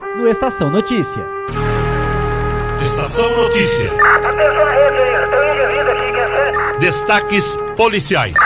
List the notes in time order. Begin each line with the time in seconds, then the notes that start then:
0.01 G4
1.54 G#4
3.13 A#4
3.87 G#4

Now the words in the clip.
no Estação Notícia. Estação Notícia. Atenção à rede aí, estou indivíduo aqui, quer ser? Destaques policiais.